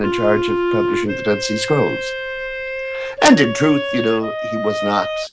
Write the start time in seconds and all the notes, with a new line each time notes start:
0.01 F4
1.06 C5
3.17 C#5
4.21 D#5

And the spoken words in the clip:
in charge of publishing the Dead Sea Scrolls? And in truth, you know, he was not